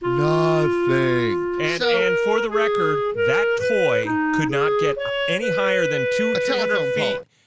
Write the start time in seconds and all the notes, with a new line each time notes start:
0.01 F4
1.80 A#4
2.48 G#4
3.15 A#4
3.59 B4
4.05 D#4
4.49 G#4
4.96 C#5
5.40 B4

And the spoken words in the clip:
Nothing. And So- and for the record, that toy could not get any higher than two, three hundred feet. pole.